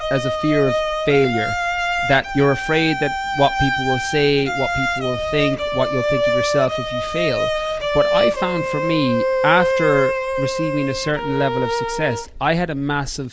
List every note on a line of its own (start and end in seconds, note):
0.00 1.09 D#5
1.09 2.20 F5
2.23 4.45 G5
4.45 5.00 F5
5.00 5.56 D#5
5.58 6.68 D5
6.68 7.79 D#5
7.80 8.34 D5
8.34 11.12 C5
11.14 12.25 A#4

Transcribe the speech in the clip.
as a fear of failure that you're afraid that what people will say, what people will think, what you'll think of yourself if you fail. But I found for me, after receiving a certain level of success, I had a massive